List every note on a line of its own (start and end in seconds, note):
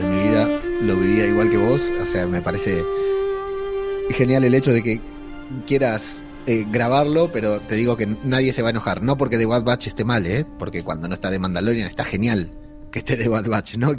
0.00 0.60 D4
0.62 2.44 F4
2.45 4.84 G4
4.84 13.32 D4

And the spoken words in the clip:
de mi vida lo vivía igual que vos, o sea, me parece genial el hecho de que quieras eh, grabarlo, pero te digo que nadie se va a enojar, no porque The Bad Batch esté mal, ¿eh? porque cuando no está de Mandalorian está genial que esté The Bad Batch, ¿no?